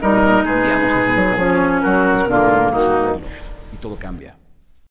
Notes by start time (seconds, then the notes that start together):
0.00 G3 D#4 A#4 D#5
0.44 G#3 G#4 B4
1.16 F#3
1.36 F3 C#4 C#5
1.81 F#3 F#4 A#4
2.27 D3 A#3 F4
2.71 D#3 D#4 F#4